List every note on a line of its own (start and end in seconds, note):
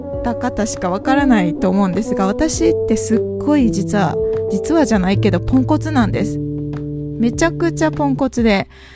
0.00 1.02 C#4
1.04 1.54 D4
1.57 2.04 C#4
2.04 2.55 B3
2.59 3.10 A3
3.10 3.60 G3
3.60 4.10 E3
4.10 5.11 A3
5.12 6.13 A2
6.13 8.16 D3